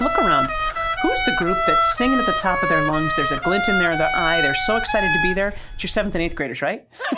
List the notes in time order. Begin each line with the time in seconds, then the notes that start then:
0.00 E5
0.47 D#5
0.75 E5
0.96 F#5
1.45 E5
1.96 D#5
2.43 C#5
2.92 D#5
3.41 F5
3.91 F#5
4.87 G#5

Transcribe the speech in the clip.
look around. Who's the group that's singing at the top of their lungs? There's a glint in their, their eye. They're so excited to be there. It's your seventh and eighth graders, right?